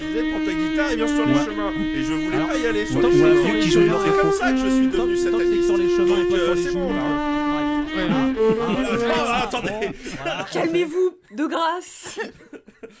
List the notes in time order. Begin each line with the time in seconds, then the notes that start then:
0.00 D#4
0.98 D4
1.50 D#4
2.96 F4
3.45 D#4
3.68 F4
3.89 G4
4.41 C4
4.93 F4
6.88 D4
7.86 D#4
8.09 C4
8.35 A3
8.57 A#3
8.74 C4
8.85 A#3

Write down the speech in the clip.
disait prends ta guitare et viens sur les Ouais. chemins, et je voulais Alors, pas y aller sur tant les chemins. sur les qui C'est comme ça que je suis Tant, devenu tant que sataniste. sur les chemins Donc, et pas euh, sur les c'est bon, là, de- hein. Enfin, bref, Ouais, voilà. Voilà, ah, attendez. Calmez-vous, de grâce.